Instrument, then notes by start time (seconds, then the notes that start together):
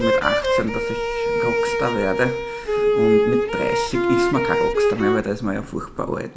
violin
0.00 C5
0.22 D5
0.42 C5
0.67 A#4
2.65 G#4
3.48 A#4
3.93 F4
4.34 A#4
4.74 G#4
4.99 F#4